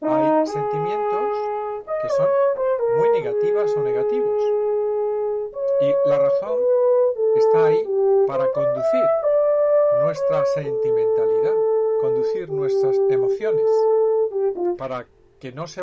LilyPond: \new Staff \with { instrumentName = "horn" } { \time 4/4 \tempo 4 = 130 dis'4 gis'2. | dis''8 cis''4 c''8 ais'4 gis'4~ | gis'1 | cis''2 b'4. a'8~ |
a'4 g'4 c''8 d''8 e''4 | d''2 cis''4 a'4~ | a'2. g'4~ | g'4 a'2 g'8 f'8 | }